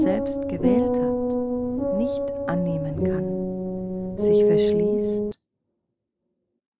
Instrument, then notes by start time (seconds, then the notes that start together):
tuba
0.00 C#4
0.62 B3
1.77 C#4
2.99 F#3
4.17 G#3